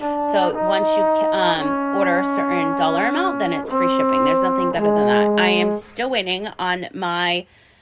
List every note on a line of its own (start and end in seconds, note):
0.00 0.53 D4
0.54 1.57 D#4
1.57 3.67 C#4
3.70 4.75 C4
4.77 5.82 G#3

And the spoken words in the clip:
So once you um, order a certain dollar amount, then it's free shipping. There's nothing better than that. I am still waiting on my